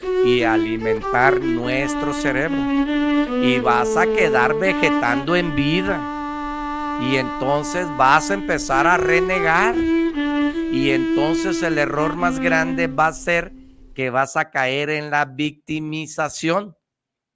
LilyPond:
\new Staff \with { instrumentName = "viola" } { \time 4/4 \tempo 4 = 148 fis'4 e'4 a'8 g'8 fis'8 e'8 | d'2 cis'4 d'4 | b4 a2~ a8 d'8~ | d'8 cis'8 d'2.~ |
d'1~ | d'4. e'8 fis'4 g'8 fis'8 | e'4 d'4 e'2~ | e'4. d'8 c'2 | }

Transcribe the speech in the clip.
y alimentar nuestro cerebro. Y vas a quedar vegetando en vida. Y entonces vas a empezar a renegar. Y entonces el error más grande va a ser que vas a caer en la victimización.